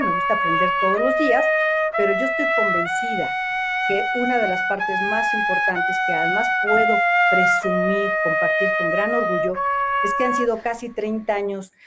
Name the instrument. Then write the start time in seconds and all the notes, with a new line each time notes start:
trumpet
0.00 C#5
0.96 D#5
1.92 E5
2.85 F#5
4.78 G#5
5.74 F#5
6.67 F5
7.62 D#5
9.54 C#5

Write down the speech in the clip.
me gusta aprender todos los días, pero yo estoy convencida que una de las partes más importantes que además puedo presumir, compartir con gran orgullo, es que han sido casi 30 años,